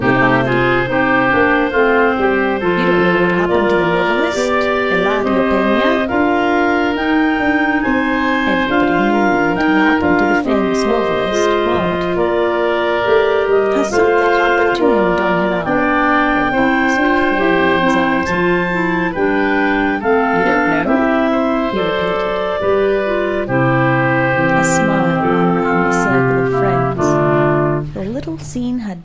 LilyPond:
<<
  \new Staff \with { instrumentName = "clarinet" } { \time 4/4 \tempo 4 = 69 c''1 | d''2 dis''4 f''4 | g''4 gis''4 f''4 g''8 f''8 | dis''2 d''4. dis''8 |
f''4 d''4 g''2~ | g''4 a''4 g''4 f''4 | e''4 d''2 c''4~ | c''4 a'4 g'4 f'4 | }
  \new Staff \with { instrumentName = "oboe" } { \time 4/4 g'8 gis'8 g'4 f'8 g'8 a'4 | ais'4 d''4 c''4 ais'4~ | ais'4 c''4. ais'4. | c''2 ais'2 |
c''4 ais'4 d''4 c''4~ | c''2 b'4 a'4 | g'8 c''4. b'4 g'4~ | g'4. f'4 e'8 d'4 | }
  \new Staff \with { instrumentName = "clarinet" } { \time 4/4 dis'8 f'8 dis'8 d'8 c'4 f'4~ | f'4 g'2 f'4 | dis'2 f'4 dis'8 f'8 | g'4 f'2 g'4 |
f'2 d'4 e'8 f'8 | g'8 e'8 f'8 e'8 d'4 c'8 d'8 | e'4 a'4 g'8 f'8 e'4 | c'2~ c'8 ais8 a4 | }
  \new Staff \with { instrumentName = "tuba" } { \time 4/4 c4 c'8 ais8 a8 g8 f4 | ais4 b4 c'4 d'4 | dis'8 d'8 c'4 d'4 dis'8 d'8 | c'8 ais8 gis8 f8 ais4 a8 g8 |
a4 ais4 b4 c'8 d'8 | e'8 c'8 f4 g4 a8 b8 | c'4 fis4 g4 c4 | e4 f4 c4 d4 | }
>>